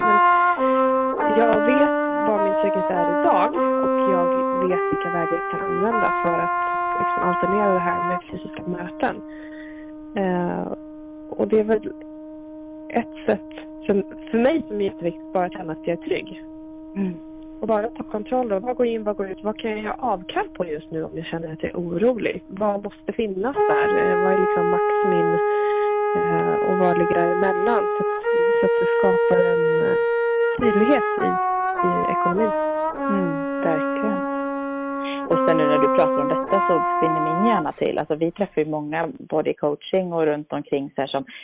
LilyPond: \new Staff \with { instrumentName = "trombone" } { \time 4/4 \tempo 4 = 51 f'8 c'8 d'4 dis'8 d'8 c'4 | g'4 f'2 dis'4~ | dis'1~ | dis'1~ |
dis'1 | gis'1 | ais'2 gis'8 fis'8 f'8 dis'8 | cis'2 c'4 f'4 | }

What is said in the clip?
Men jag vet vad min trygghet är idag och jag vet vilka vägar jag kan använda för att liksom alternera det här med fysiska möten. Uh, och det är väl ett sätt för, för mig som är jätteviktigt bara att känna att jag är trygg. Mm. Och bara ta kontroll då. Vad går in, vad går ut? Vad kan jag göra avkall på just nu om jag känner att jag är orolig? Vad måste finnas där? Eh, vad är liksom max min eh, och vad ligger däremellan? Så att, så att det skapar en eh, tydlighet i, i ekonomin. Mm, verkligen. Och sen nu när du pratar om detta så spinner min hjärna till. Alltså vi träffar ju många både i coaching och runt omkring så här som